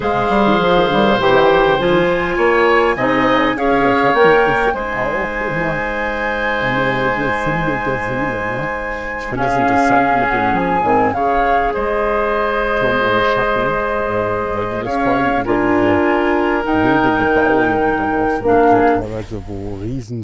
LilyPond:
<<
  \new Staff \with { instrumentName = "flute" } { \time 4/4 \tempo 4 = 101 f''2 g''4 gis''4~ | gis''2 f''4 g''4 | gis''1~ | gis''2.~ gis''8. f''16~ |
f''4~ f''16 fis''8 gis''4 f''4 dis''16~ | dis''1~ | dis''4 f''4 gis''2 | g''2. f''4 | }
  \new Staff \with { instrumentName = "oboe" } { \time 4/4 c''1 | cis''4 dis''4 cis''2 | c''1~ | c''2.~ c''8. gis'16~ |
gis'2~ gis'8. cis''4 c''16~ | c''1~ | c''4 cis''4 ais'2~ | ais'2.~ ais'8 gis'8 | }
  \new Staff \with { instrumentName = "clarinet" } { \time 4/4 gis'2 g'4 f'4~ | f'4 dis'4 gis'4 ais'4 | dis'1~ | dis'2.~ dis'8. cis'16~ |
cis'2~ cis'16 c'8 gis'4~ gis'16~ | gis'1~ | gis'2 f'2 | dis'2. d'4 | }
  \new Staff \with { instrumentName = "bassoon" } { \time 4/4 gis8 g8 f8 g8 e4 f4 | ais4 c'4 cis'4 ais4 | gis1~ | gis2.~ gis8. cis'16~ |
cis'4.~ cis'16 f8 dis8 cis4 gis16~ | gis1~ | gis4 cis'4 d'2 | dis'4 dis2 ais4 | }
>>